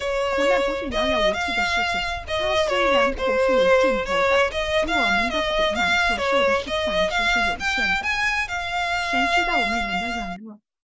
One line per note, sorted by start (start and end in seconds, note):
0.00 0.90 C#5
0.91 1.33 D#5
1.33 2.24 F5
2.27 2.67 D#5
2.67 3.13 C#5
3.18 4.05 C5
4.05 4.51 C#5
4.51 4.85 D#5
4.87 5.30 F5
5.30 5.75 D#5
5.75 6.17 F5
6.17 6.63 C#5
6.67 7.10 D#5
7.10 7.55 F5
7.59 8.03 G5
8.03 8.48 G#5
8.48 10.36 F5